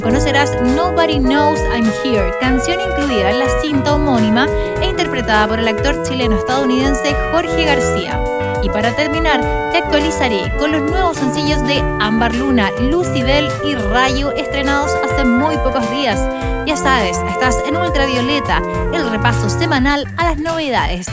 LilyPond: <<
  \new Staff \with { instrumentName = "trumpet" } { \time 4/4 \tempo 4 = 97 gis'2 dis''4. e''8 | fis''4 dis''4 b'2~ | b'2 cis''4 dis''4 | e''4 fis''4 e''4 fis''4 |
e''2 d''2~ | d''4 e''4 d''4 e''4 | f''4 g''2 f''4~ | f''4 cis''4 c''8 ais'4. | }
  \new Staff \with { instrumentName = "horn" } { \time 4/4 dis'2 ais'4 b'4 | cis''4 b'4 fis'4 gis'4~ | gis'8 a'8 b'4 a'2 | gis'4 b'4. a'4. |
b'4 a'8 g'8 fis'2 | b'4 c''4 b'4 c''4~ | c''4 d''4 c''8 ais'8 a'4 | c''4. ais'8 a'4 f'4 | }
  \new Staff \with { instrumentName = "trombone" } { \time 4/4 b2 dis'4 gis'4 | fis'2 dis'2 | e'2. fis'4 | b4 d'4 e'4 d'4~ |
d'4 cis'4 d'2 | g'1 | f'2 e'4 f'4~ | f'2 dis'8 cis'4. | }
  \new Staff \with { instrumentName = "tuba" } { \time 4/4 gis,4 gis4 g4 gis4 | ais4 b4 b,4 gis8 fis8 | e8 fis8 gis8 e8 a8 gis8 fis4 | e4 b4 cis'4 d'4 |
g4 a4 d2 | g4 c4 g4 ais4 | a4 ais4 c'4 f4 | a4 ais4 f4 ais,4 | }
>>